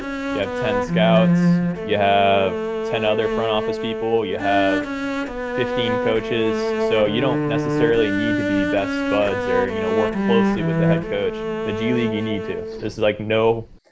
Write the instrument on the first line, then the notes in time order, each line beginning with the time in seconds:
cello
0.00 C#4
0.43 B3
0.87 F3
1.74 A3
4.39 D4
4.83 C#4
5.27 B3
6.17 A3
7.05 D3
7.94 D4
8.78 C#4
9.28 B3
9.69 A3
10.14 G3
10.58 E3
11.02 A3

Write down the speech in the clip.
you have 10 scouts, you have 10 other front office people, you have 15 coaches. So you don't necessarily need to be best buds or, you know, work closely with the head coach. The G League, you need to. This is like no,